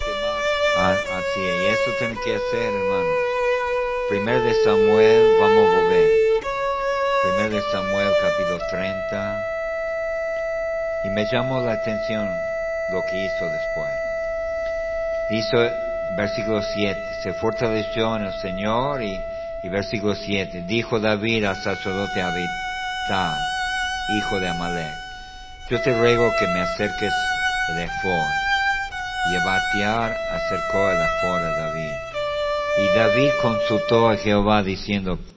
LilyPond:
\new Staff \with { instrumentName = "violin" } { \time 4/4 \tempo 4 = 56 d''4 cis''4 b'2 | a'2 cis''4 d''4 | e''1~ | e''1~ |
e''1 | fis''1 | e''4 fis''4 g''4 fis''4 | e''2 d''2 | }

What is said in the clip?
que más hacía. Y eso tienen que hacer, hermano. Primer de Samuel, vamos a volver. Primer de Samuel, capítulo 30. Y me llamó la atención lo que hizo después. Hizo, versículo 7, se fortaleció en el Señor y, y versículo 7, dijo David al sacerdote Abitar, hijo de Amalek, yo te ruego que me acerques el efod. Y Abatiar acercó el efod a David. Y David consultó a Jehová diciendo,